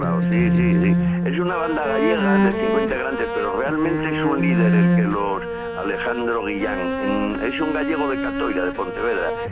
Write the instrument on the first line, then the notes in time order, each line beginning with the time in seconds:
cello
0.02 F3
1.47 A#3
1.83 A3
2.18 G3
2.51 A3
2.93 A#3
3.67 D#3
4.37 F3
5.13 A#3
6.59 C4
7.30 C#4
8.75 A#3